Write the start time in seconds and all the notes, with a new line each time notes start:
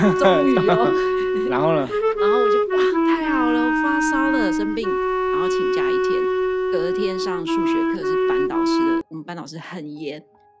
0.00 F#4
1.88 G#4
2.00 A4
2.14 G#4
2.67 F#4
2.91 E4
3.20 D#4
4.80 F#4
7.44 E4
7.98 F#4
8.49 E4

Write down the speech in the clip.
终于哦。然后呢？然后我就哇，太好了，发烧了，生病，然后请假一天，隔天上数学课是班导师的，我们班导师很严，